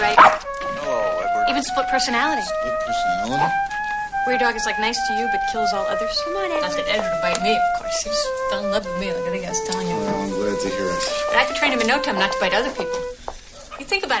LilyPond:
\new Staff \with { instrumentName = "flute" } { \time 4/4 \tempo 4 = 146 f''8 dis''8 cis''4 dis''4 f''4 | fis''4 gis''4 dis''4 f''4 | g''4 gis''4 g''4 gis''4 | g''4. f''8 dis''4 d''4~ |
d''4 e''4 f''4 e''8 d''8 | c''4 d''8 c''8 b'4 a'4~ | a'4 b'4 c''4 d''4 | e''8 d''8 c''2 b'4 | }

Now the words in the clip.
right, Hello, Edward. even split personality. Split personality? Where your dog is like nice to you but kills all others. Come on, Edward. Not that Edward would bite me, of course. He just fell in love with me, like I think I was telling you. Well, I'm glad to hear it. But I could train him in no time not to bite other people. You think about